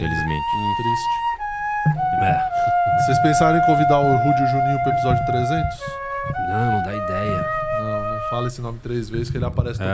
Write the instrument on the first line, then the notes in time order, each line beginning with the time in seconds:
flute
0.00 G#5
0.26 A#5
1.38 G#5
1.96 F#5
2.48 F5
5.78 C#5
6.33 F#5
6.88 D#5